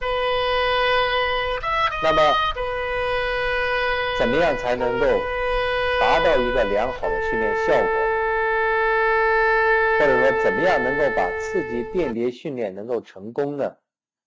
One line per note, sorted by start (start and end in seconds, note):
0.01 1.60 B4
1.62 1.90 E5
1.90 2.54 D#5
2.55 4.78 B4
4.78 5.07 A#4
5.07 6.98 B4
7.02 12.13 A4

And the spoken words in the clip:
那么，怎么样才能够达到一个良好的训练效果呢？啊，或者说，怎么样能够把刺激辨别训练能够成功呢？